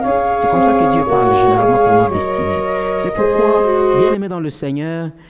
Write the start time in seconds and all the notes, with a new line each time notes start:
0.00 C#4 G#4 C#5 F5
0.52 C4
1.07 A#3 F#4 F#5
1.56 G#3 G#4 F5
2.08 F#3 A#4 D#5
3.16 G#3 G#4 C5
3.64 F#4